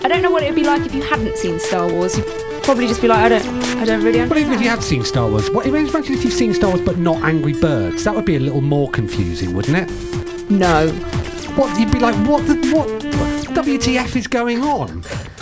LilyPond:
\new Staff \with { instrumentName = "viola" } { \time 4/4 \tempo 4 = 136 fis'4 e'4 a'2~ | a'2~ a'16 g'8 fis'4 b16~ | b8. e'4 d'8 c'8 g'4~ g'16~ | g'4.~ g'16 f'2 e'16~ |
e'1 | f'1~ | f'2 d'2 | e'4 a8 d'4 c'8 ais4 | }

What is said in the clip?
I don't know what it would be like if you hadn't seen Star Wars. You'd probably just be like, I don't, I don't really understand. Well, even if you have seen Star Wars, what, imagine if you've seen Star Wars but not Angry Birds. That would be a little more confusing, wouldn't it? No. What you'd be like? What? The, what? WTF is going on?